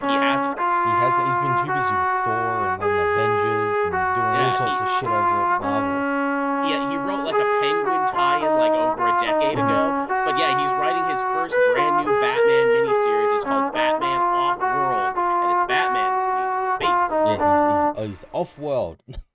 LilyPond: \new Staff \with { instrumentName = "trombone" } { \time 4/4 \tempo 4 = 107 cis'4 f'2 fis'4~ | fis'4 gis'2 fis'4~ | fis'4 f'4 cis'2~ | cis'4 gis'4 fis'8 f'8 dis'4 |
f'8 dis'8 cis'4 fis'2~ | fis'8 b'8 f'8 gis'8 ais'4 gis'4 | cis'8 dis'8 f'4 fis'4 f'4 | fis'2 f'8 dis'8 d'4 | }